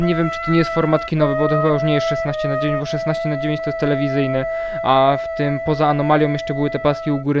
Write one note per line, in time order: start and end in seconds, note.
0.00 1.11 E5
1.16 1.71 D#5
1.71 2.26 E5
2.26 2.81 D#5
2.81 7.26 E5